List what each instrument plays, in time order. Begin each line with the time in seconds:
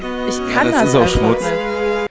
0.00 cello B3, viola B3, violin F#4 D#5
0.37 cello C#4
0.70 cello B3, viola F#4, violin B4
1.05 cello A#3
1.40 cello G#3, viola G#4, violin F5